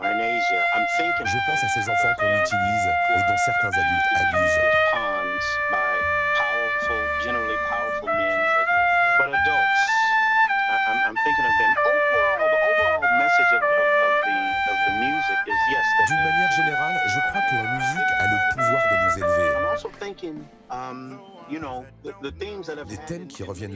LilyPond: \new Staff \with { instrumentName = "trumpet" } { \time 4/4 \tempo 4 = 97 f''2 g''4 f''8 dis''8 | f''2 g''4 dis''4 | d''1~ | d''4 e''4 f''4 g''4 |
a''4 g''4 a''4 d''4 | dis''4 f''4 d''4 g''4~ | g''4 a''4 g''4 fis''4 | g''8 fis''16 g''16 fis''4 e''4 d''4 | }